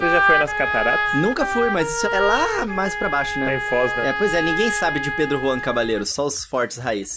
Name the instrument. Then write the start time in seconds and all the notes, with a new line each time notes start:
oboe
0.00 G4
0.46 G#4
1.38 G4
1.77 A#4
2.68 G#4